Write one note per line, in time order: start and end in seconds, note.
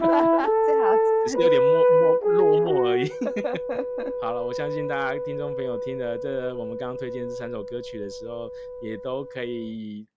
0.00 0.43 E4
0.43 1.32 A4
1.34 2.22 B4
2.22 2.66 G#4
2.66 3.10 F#4
3.10 9.76 B4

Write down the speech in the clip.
最好只是有点默默落寞而已。好了，我相信大家听众朋友听的这我们刚刚推荐这三首歌曲的时候，也都可以。